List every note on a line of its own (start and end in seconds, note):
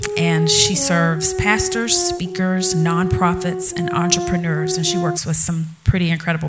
0.00 0.73 G#4
0.73 1.09 C#4
1.09 1.84 F#4
1.84 2.21 F4
2.24 3.70 F#4
3.70 4.44 F4
4.45 4.82 F#4
4.82 5.17 F4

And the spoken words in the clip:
and she serves pastors, speakers, nonprofits, and entrepreneurs, and she works with some pretty incredible